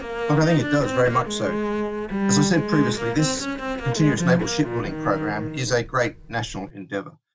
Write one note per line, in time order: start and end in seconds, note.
0.00 0.42 A#3
0.43 0.61 D#4
0.61 0.82 D4
0.84 1.05 C4
1.08 1.25 A#3
1.25 2.09 G#3
2.10 2.52 G3
2.55 2.95 G#3
2.95 3.16 A#3
3.18 3.39 C4
3.39 3.59 C#4
3.59 3.79 C4
3.79 3.96 A#3
3.96 4.17 G#3
4.19 4.40 F3
4.42 4.63 A#3
4.63 4.83 A#2
4.83 5.67 D#3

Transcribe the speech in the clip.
Look, I think it does very much so. As I said previously, this continuous naval shipbuilding program is a great national endeavour.